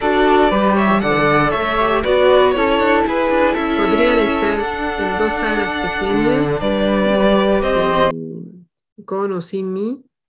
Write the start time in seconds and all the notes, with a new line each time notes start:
0.00 D4 F#4 A4 D5
0.50 G3 G4 B4
0.74 C#5 E5
0.99 D3 A4 D5 F#5
1.50 A3 C#5 E5
1.79 G4
2.03 B3 F#4 B4 D5
2.51 C#4 E4 A4 C#5
2.79 D4
3.06 E4 G#4 B4
3.29 D4
3.53 C#4 A4 E5
4.56 D4 F#5
6.12 D3
6.60 G3 B4 D5
7.14 G4
7.61 C4 C5 D#5